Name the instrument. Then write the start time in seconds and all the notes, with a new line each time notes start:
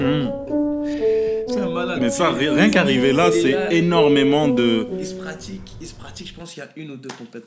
tuba
0.00 B3
0.23 C#4
0.50 D4
0.99 A3
1.47 B3
1.97 C#4
2.45 D4
2.71 C#4
2.94 B3
3.19 A3
3.42 G#3
3.93 A3
4.41 B3
4.89 F#3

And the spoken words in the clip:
Hum. C'est un malade. Mais ça, rien qu'arriver là, c'est énormément de. Il se pratique, il se pratique, je pense qu'il y a une ou deux compètes